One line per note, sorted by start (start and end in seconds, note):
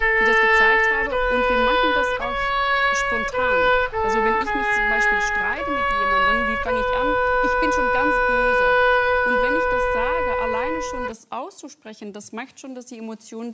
0.00 1.09 A4
1.11 2.20 B4
2.20 3.31 C#5
3.32 3.88 B4
3.92 4.45 A4
4.45 5.56 G#4
5.57 6.66 C#5
6.66 11.11 B4